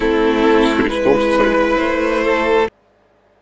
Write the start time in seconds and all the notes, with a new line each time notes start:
0.00 A3 C4 E4 A4
0.86 G#3 E4 B4
1.77 A3 C5
2.24 A4